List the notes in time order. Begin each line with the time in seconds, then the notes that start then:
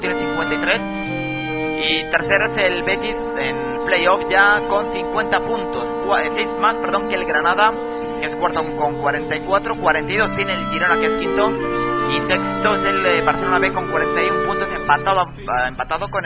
0.00 A#3 D4 A#4 F5
0.37 G#3
0.72 G3 D#4 G5
1.06 F3
1.45 D#3
2.18 A#3 D4 F5
9.76 A3
10.12 G3 E5
10.85 A3 C#4 A4
11.21 A#3 G4
11.57 D4 F4 D5
11.95 A3
12.29 G3 A#4 E5
13.01 A3 C#4 A4
13.39 G4
13.74 D3 A3 F#4 D5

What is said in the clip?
tiene 53. Y tercero es el Betis en playoff ya con 50 puntos, 6 eh, más perdón que el Granada que es cuarto con 44, 42 tiene el Girona que es quinto. Y sexto es el eh, Barcelona B con 41 puntos empatado ah, empatado con